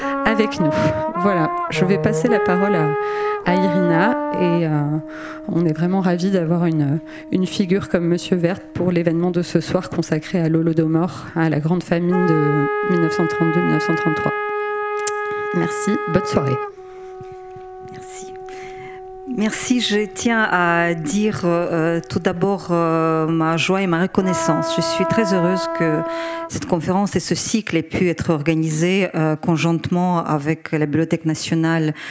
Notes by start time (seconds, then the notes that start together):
0.00 C#4
0.56 D#4
1.13 F4
1.72 D#3
2.26 G#4
3.46 D4
4.61 D#4
12.10 G#4
16.69 F#4
24.20 E4